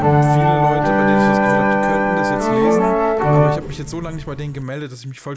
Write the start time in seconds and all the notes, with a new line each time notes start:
0.00 D3 D4 A4 F#5
0.82 G3 B4 G5
2.39 A3 A4 E5
2.62 C#4 D5
2.73 B3 C#4
2.81 E5
3.19 D3 F#4 D5